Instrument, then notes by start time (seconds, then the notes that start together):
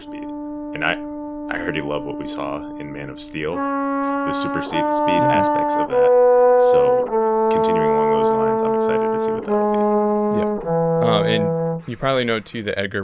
trombone
0.00 D4
3.51 C#4
4.72 D4
5.88 B3
7.07 A3
9.43 G#3
10.61 E3